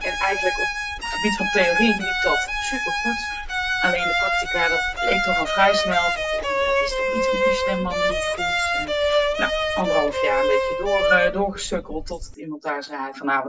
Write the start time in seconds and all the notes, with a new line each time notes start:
0.00 G#5
1.01 A#5
1.38 G#5
2.00 F#5
2.47 G#5
3.49 F#5
3.97 F5
4.45 F#5
4.96 F5
5.45 D#5
5.92 F5
6.16 D#5
6.43 C#5
6.89 C5
7.90 D5
8.11 D#5
8.37 F5
8.87 D5
9.34 D#5
9.84 D5
10.12 C5
10.85 D5